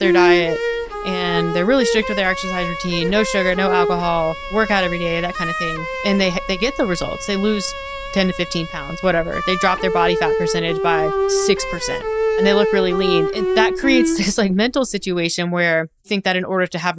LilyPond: \new Staff \with { instrumentName = "viola" } { \time 4/4 \tempo 4 = 135 f'4 ais'4 gis'2 | ais'8 c''8 cis''4. c''16 ais'16 c''4 | gis'4 cis''2. | dis''4 c''4 cis''2~ |
cis''1~ | cis''4 d''4 a'2 | g'2 c''8 b'8 a'4~ | a'4 g'4 fis'4 e'4 | }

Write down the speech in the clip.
their diet and they're really strict with their exercise routine, no sugar, no alcohol, workout every day, that kind of thing. And they they get the results. They lose 10 to 15 pounds, whatever. They drop their body fat percentage by 6% and they look really lean. It, that creates this like mental situation where you think that in order to have